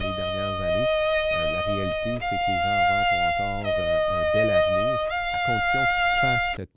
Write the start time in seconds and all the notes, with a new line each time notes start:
0.00 D#5
2.21 F5
3.64 D#5
5.10 F5